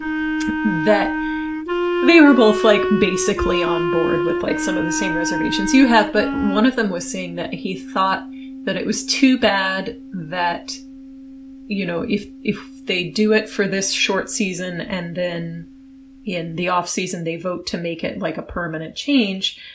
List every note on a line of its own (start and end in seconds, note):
0.00 1.66 D#4
1.66 2.21 F4
2.22 3.33 F#4
3.34 4.44 F4
4.44 6.11 D#4
6.13 6.64 C#4
6.64 16.64 C4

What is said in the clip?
that they were both like basically on board with like some of the same reservations you have, but one of them was saying that he thought that it was too bad that you know, if if they do it for this short season and then in the off season they vote to make it like a permanent change,